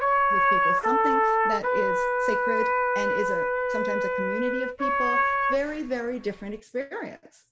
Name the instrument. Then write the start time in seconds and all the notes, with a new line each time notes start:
trumpet
0.00 C#5
0.83 A4
1.63 B4
4.78 C#5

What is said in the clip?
with people, something that is sacred and is a sometimes a community of people, very, very different experience.